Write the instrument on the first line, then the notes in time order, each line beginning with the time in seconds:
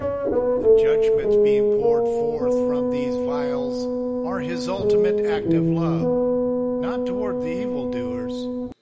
tuba
0.00 C#4
0.31 B3
0.62 A3
1.22 G#3
1.81 A#3
2.39 B3
4.79 G#3
5.45 E3
5.99 B3